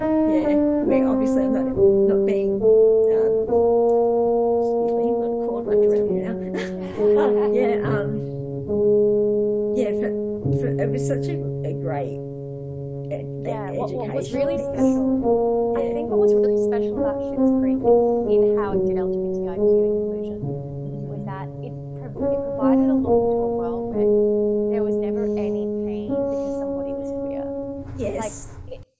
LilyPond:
\new Staff \with { instrumentName = "tuba" } { \time 4/4 \tempo 4 = 69 dis'8 d'8 c'4 g4 a4 | ais2~ ais8 gis8 fis4 | gis4 cis4 gis2 | cis1~ |
cis8 cis'8 c'8 ais4 gis4 cis'8 | c'8 ais8 gis8 fis4 gis4 cis8~ | cis4. cis'8 c'8 ais4 gis8~ | gis2 cis'2 | }